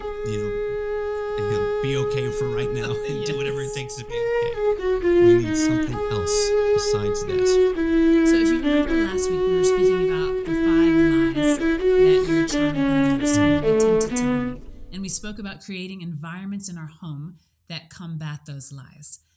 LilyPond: \new Staff \with { instrumentName = "viola" } { \time 4/4 \tempo 4 = 132 gis'1~ | gis'1~ | gis'4 ais'4 gis'8 fis'8 f'4 | dis'4 gis'2. |
fis'4 e'2 d'8 e'8 | fis'2. e'4~ | e'4 d'8 e'8 fis'4 e'8 d'8 | cis'4 d'4 a4 b4 | }